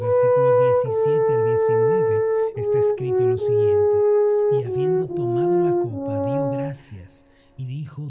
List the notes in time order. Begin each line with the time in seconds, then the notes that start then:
0.00 B4
0.85 A4
2.54 G#4
2.97 F#4
3.38 G#4
4.64 F#4
5.09 F4
5.90 C#4